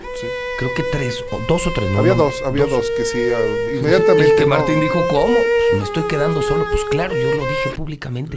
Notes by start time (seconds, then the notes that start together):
0.03 B4
1.27 C5
2.59 A#4
3.87 A4
4.52 C5
5.16 A#4
5.80 G#4
7.09 A#4
7.40 C5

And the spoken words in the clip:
Sí. Creo que tres, o dos o tres, ¿no? había dos, había dos, que sí, ah, Y inmediatamente. que no, Martín dijo, ¿cómo? Pues me estoy quedando solo. Pues claro, yo lo dije públicamente.